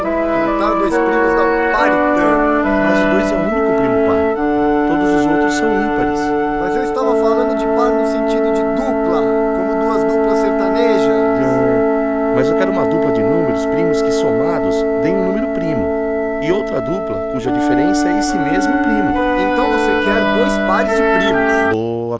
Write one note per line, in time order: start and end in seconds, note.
0.00 0.88 G#3
0.00 1.74 E4
0.00 0.89 B4
0.00 0.46 E5
0.46 0.90 D5
0.88 1.74 A#3
0.88 2.63 F#4
0.88 1.76 C#5
1.74 2.18 B3
1.74 3.50 D4
1.74 2.63 D5
2.18 2.62 A3
2.63 3.49 G3
2.63 3.49 B4
2.63 4.35 E5
3.49 4.35 A3
3.49 4.34 C#4
3.49 19.14 A4
4.34 6.96 D3
4.34 6.95 D4
4.34 6.96 F#5
6.98 17.43 A3
6.98 17.41 C#4
6.98 17.42 E5
17.42 18.26 D4
17.42 20.90 D4
17.42 20.03 F#5
18.26 19.13 C#4
19.14 19.58 B3
19.14 20.87 B4
19.60 20.03 A3
20.03 20.89 G3
20.03 21.74 E5
20.87 21.74 A3
20.87 21.74 C#4
20.87 21.30 A4
21.32 21.74 G4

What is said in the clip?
Juntar dois primos dá um par e tanto. Mas o 2 é o único primo par. Todos os outros são ímpares. Mas eu estava falando de par no sentido de dupla, como duas duplas sertanejas. Grr. Mas eu quero uma dupla de números primos que somados deem um número primo. E outra dupla cuja diferença é esse mesmo primo. Então você quer dois pares de primos. Boa,